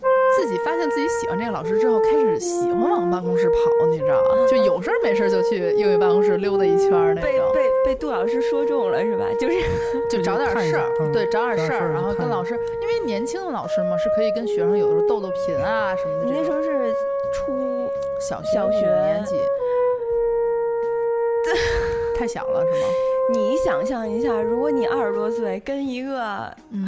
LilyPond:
\new Staff \with { instrumentName = "horn" } { \time 4/4 \tempo 4 = 75 c''8 ais'4. a'4 f'4 | ais'4 c''4 ais'4 gis'4 | g'4 c''4 ais'2~ | ais'1~ |
ais'4 dis''4 gis'4 cis''4~ | cis''2. dis''4 | cis''8 b'8 ais'2. | c''2 ais'2 | }